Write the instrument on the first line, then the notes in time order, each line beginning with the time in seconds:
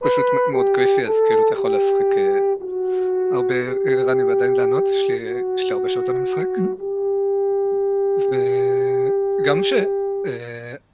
horn
0.01 B4
0.52 G4
1.05 A4
1.54 G4
2.60 F#4
3.66 G4
5.22 F#4
6.78 G4